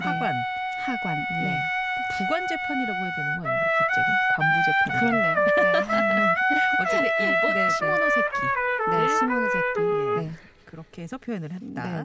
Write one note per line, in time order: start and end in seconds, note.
0.00 3.41 F#5
3.43 3.89 E5
3.89 4.37 F#5
4.39 4.88 G5
4.88 5.12 F#5
5.12 5.35 E5
5.35 5.84 D5
5.88 6.36 E5
6.36 6.84 F#5
6.84 7.80 E5
7.80 8.29 D5
8.31 8.55 C#5
8.55 8.79 B4
8.79 9.28 A4
9.28 9.75 B4
9.75 10.24 G#4